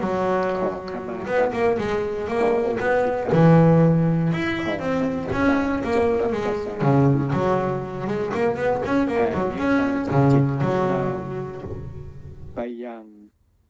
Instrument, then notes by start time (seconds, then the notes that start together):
double bass
0.00 F#3
1.26 B3
1.52 A#3
1.78 G#3
2.27 A#3
2.79 B3
3.32 E3
4.33 E4
4.79 C4
5.32 C#4
5.83 A#3
6.32 G#3
6.81 C#3
7.32 F#3
8.07 G#3
8.34 A#3
8.56 B3
8.85 C#4
9.07 A#3
9.33 F#3
9.58 C#4
10.10 C#3
10.60 F#3